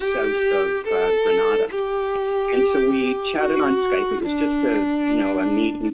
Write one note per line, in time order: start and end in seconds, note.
0.00 0.83 G4
0.84 1.68 A4
1.71 3.38 G4
3.38 4.22 F#4
4.23 5.90 D4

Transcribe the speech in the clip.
south of uh, Granada. And so we chatted on Skype. It was just a you know a meet and